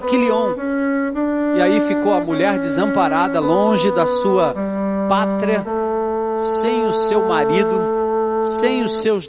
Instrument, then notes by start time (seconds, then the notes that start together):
bassoon
0.00 B3
0.56 C#4
1.13 D4
2.27 C#4
3.40 B3
4.54 G3
5.64 A3